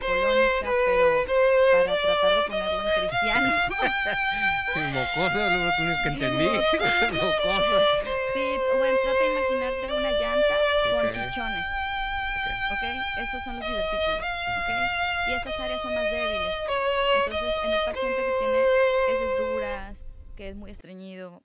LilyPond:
\new Staff \with { instrumentName = "violin" } { \time 4/4 \tempo 4 = 97 c''4 b'4 c''4 d''4 | dis''4 f''4 g''2 | f''2 dis''4 f''8 dis''8 | d''4 c''2. |
d''2 g''2~ | g''2 dis''4 f''4~ | f''4 dis''2 cis''4 | dis''4 c''2. | }